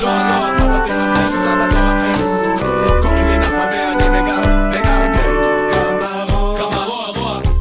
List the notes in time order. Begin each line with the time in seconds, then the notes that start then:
0.01 G3 B3 D4 G4
0.40 C3 C4 E4
0.66 F#4 A4
0.87 G3 D4 G4 B4
1.29 F#3 A4 C5
1.73 G3 G4 B4
2.17 F#3 A4
2.40 E4
2.58 B3 F#4 B4 D5
3.01 C#4 E4 A4 E5
3.48 D4 F#5
3.91 B3 B4
4.35 G3 E5
4.77 A3 C#4 A4
5.19 D3 F#4 D5